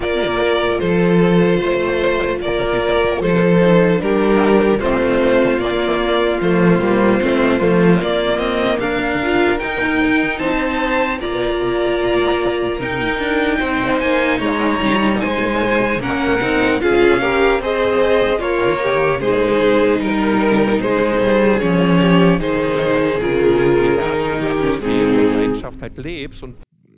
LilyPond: <<
  \new Staff \with { instrumentName = "violin" } { \time 4/4 \tempo 4 = 75 d''4 c''2 d''4 | c''4 ais'4 c''4 d''4 | c''2 d''8 dis''8 f''4 | g''4 a''4 ais''2 |
g''4. gis''8 ais''4 gis''4 | fis''4 f''4 dis''4 cis''4 | c''4 ais'4 c''4 cis''4 | c''4 ais'2 gis'4 | }
  \new Staff \with { instrumentName = "violin" } { \time 4/4 ais'4 a'4 c''4 ais'4 | a'4 g'4 f'2~ | f'2. ais'4~ | ais'4 c''4 d''2 |
ais'4 c''4 cis''4 c''4 | ais'4 gis'8 ais'8 c''4 f'8 g'8 | gis'4 ais'4 gis'4. g'8 | gis'2~ gis'8 g'8 dis'4 | }
  \new Staff \with { instrumentName = "viola" } { \time 4/4 f'1~ | f'8 dis'8 d'4 c'4 ais4 | a8 ais8 c'8 a8 ais4. f'8 | dis'2 f'2 |
dis'1 | cis'8 dis'8 f'8 g'8 gis'4 ais'4 | dis'2. cis'4 | dis'4 f'4 dis'8. cis'16 c'4 | }
  \new Staff \with { instrumentName = "cello" } { \time 4/4 ais4 f4 a4 ais4 | f4 g4 a4 ais4 | f8 g8 a8 f8 ais8 c'8 d'4 | dis'4 c'4 ais2 |
dis'8 d'8 c'8 ais8 gis8 g8 gis4 | ais8 c'8 cis'4 c'4 ais4 | gis4 g4 gis8 g8 f4 | dis4 cis4 dis4 gis,4 | }
>>